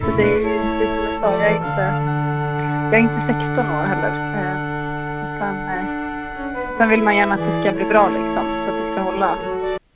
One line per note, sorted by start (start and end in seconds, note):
0.00 1.22 A3
0.00 0.19 C#4
0.00 0.40 E4
0.00 0.19 A4
0.19 0.40 D4
0.19 0.41 B4
0.41 1.22 E4
0.41 6.52 A4
0.41 1.21 C#5
1.21 1.41 F3
1.21 1.62 A3
1.21 1.60 D5
1.41 1.62 E3
1.60 5.71 D3
1.60 6.93 D4
1.60 2.01 F5
2.05 6.94 F#5
5.72 6.34 D4
6.34 6.54 C#4
6.52 6.74 B3
6.52 7.34 B4
6.75 6.91 A3
6.91 7.32 G#3
6.91 9.38 E4
6.91 7.35 E5
7.34 7.74 E3
7.34 7.75 G#4
7.34 7.74 D5
7.74 9.17 A3
7.74 9.78 A4
7.74 9.57 C#5
9.17 9.37 G#3
9.41 9.78 F#3
9.41 9.78 F#4
9.61 9.78 D5